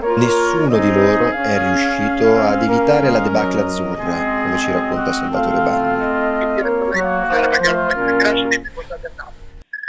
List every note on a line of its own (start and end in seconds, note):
0.00 0.66 A#3
0.00 0.69 F4
0.00 0.70 A#4
0.00 0.67 C#5
0.67 1.34 C4
0.67 1.34 D#4
0.67 2.68 G#4
0.67 1.32 D#5
1.32 2.33 C#4
1.32 3.99 C#4
1.32 3.29 F5
2.34 2.66 C4
2.66 2.99 A#3
2.66 3.97 A#4
3.01 3.31 G#3
3.31 3.97 F#3
3.31 5.31 D#5
3.97 5.30 G#3
3.97 6.96 C4
3.97 4.95 G#4
4.95 5.28 F#4
5.30 6.62 A3
5.30 6.96 F4
5.30 5.97 F5
5.98 6.61 D#5
6.61 6.93 A#3
6.61 7.27 C#5
6.93 7.26 F#3
6.93 7.63 A#3
6.93 7.62 F#4
7.29 7.59 D#3
7.29 7.94 C5
7.59 7.92 F3
7.59 7.95 A3
7.59 8.62 F4
7.94 8.62 A#2
7.94 8.61 C#4
7.94 8.60 A#4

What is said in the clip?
Nessuno di loro è riuscito ad evitare la debacle azzurra, come ci racconta Salvatore Bagni. mi chiede per lei di tornare perché è un momento di grossa difficoltà del Napoli.